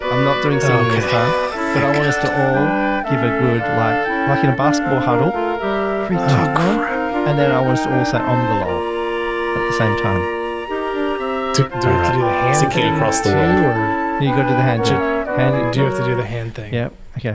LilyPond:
<<
  \new Staff \with { instrumentName = "flute" } { \time 4/4 \tempo 4 = 118 d''4 cis''4 d''4 e''4 | fis''4 g''4 e''4 f''4 | g''4 f''2 e''4 | f''2. g''4 |
a''4 ais''2.~ | ais''2. a''4 | g''4 a''8 g''8 fis''8 g''8 a''4 | g''4 fis''8 e''8 d''4 cis''4 | }
  \new Staff \with { instrumentName = "oboe" } { \time 4/4 b'4 cis''4 b'4 a'4~ | a'4 b'4 a'2~ | a'2 ais'2 | a'4 ais'2. |
c''4 d''2.~ | d''4 ais'4 e''4 c''4 | d''4 a'2. | b'4 cis''4 fis'8 gis'8 ais'4 | }
  \new Staff \with { instrumentName = "clarinet" } { \time 4/4 fis'2. e'4 | d'2 cis'4 d'4 | e'4 d'4. f'8 g'4 | c'4 d'8 dis'8 f'8 d'8 dis'4~ |
dis'4 f'2.~ | f'4 g'2 f'4~ | f'4 e'4 d'4 e'4 | d'4 cis'4 d'8 e'8 fis'4 | }
  \new Staff \with { instrumentName = "bassoon" } { \time 4/4 b4 ais4 b4 cis'4 | d'4 g4 a4 d4 | cis'4 d'8 c'8 ais8 a8 g4 | f4 ais8 c'8 d'8 ais8 dis'8 d'8 |
c'4 ais2.~ | ais4 dis'8 d'8 c'4 f'4 | b4 cis'4 d'4 cis'4 | b4 ais4 b4 fis4 | }
>>